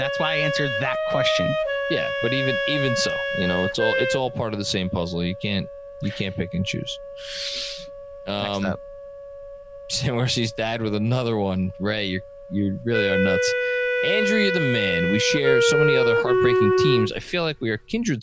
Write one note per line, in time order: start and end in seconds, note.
0.00 0.83 C#5
0.83 1.65 D#5
1.65 3.73 C#5
3.77 4.19 C5
4.19 12.92 C#5
12.92 15.42 B4
15.42 16.25 A#4
16.25 17.08 F#4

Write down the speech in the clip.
that's why I answered that question. yeah, but even even so, you know, it's all it's all part of the same puzzle. You can't You can't pick and choose. Um. Sam Mercy's dad with another one. Ray, you you really are nuts. Andrew, you're the man. We share so many other heartbreaking teams. I feel like we are kindred